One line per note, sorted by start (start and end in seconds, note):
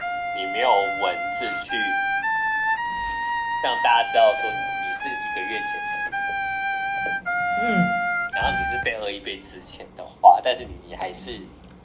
0.00 1.67 F5
1.68 2.22 G5
2.22 2.77 A5
2.77 3.87 A#5
3.87 4.98 G5
4.99 6.10 G#5
6.11 7.22 G5
7.24 8.31 F5
8.31 8.87 G5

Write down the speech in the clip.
你没有文字去让大家知道说你是一个月前提离职。嗯，然后你是被恶意被资遣的话，但是你还是